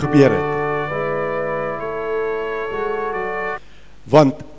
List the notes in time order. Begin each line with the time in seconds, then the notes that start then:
0.00 D3 F#4 A4 D5
0.87 G#3 E4 B4
1.79 A3 A4 C#5
2.70 G#3 F#4
3.12 F#3 D5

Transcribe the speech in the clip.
gebeur het. Want